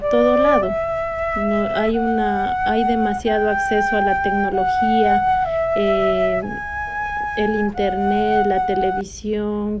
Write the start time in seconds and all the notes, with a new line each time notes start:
0.00 D5
0.62 E5
1.92 F#5
3.25 G5
4.51 F#5
5.44 E5
6.42 G#5
7.73 F#5